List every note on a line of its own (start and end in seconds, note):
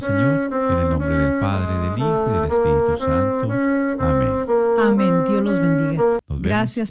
0.01 0.50 C#4
0.50 0.98 C4
0.98 1.48 C#4
1.51 1.98 G#3
1.98 2.48 A3
2.48 2.98 A#3
2.99 3.47 C4
3.47 3.97 C#4
3.97 4.47 C4
4.47 4.96 A#3
4.96 5.43 C4
5.43 5.93 C#4
5.97 6.19 A#3